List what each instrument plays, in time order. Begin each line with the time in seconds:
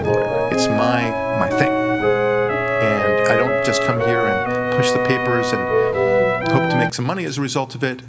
0.00 tuba G#3, trombone D#4, horn C5, trumpet G#5
0.27 tuba A#3, horn C#5
0.49 tuba C4, trombone G#4, horn D#5
0.77 trombone F#4
1.00 tuba C#4, trombone E4, horn C#5
1.49 tuba D#4, trombone F#4, trumpet F#5
2.00 tuba G#3, trombone G#4, horn C5
2.48 tuba C#4, horn C#5, trumpet E5
2.97 tuba G#3, horn C5, trumpet D#5
3.44 tuba C#4, horn C#5, trumpet E5
3.97 tuba A#3, trombone F#4, trumpet F#5
4.44 tuba B3, horn B4, trumpet D#5
5.69 tuba A3
5.93 tuba G3, trombone B3, trumpet E5
6.18 tuba F#3
6.41 tuba E3, trombone E4, trumpet G5
6.67 trombone D4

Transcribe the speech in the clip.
lawyer. It's my, my thing. And I don't just come here and push the papers and hope to make some money as a result of it.